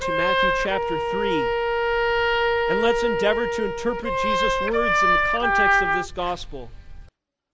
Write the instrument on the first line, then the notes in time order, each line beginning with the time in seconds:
oboe
0.00 C5
0.69 A#4
4.03 C5
4.72 D5
5.41 G4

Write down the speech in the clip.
to Matthew chapter 3. And let's endeavor to interpret Jesus' words in the context of this gospel.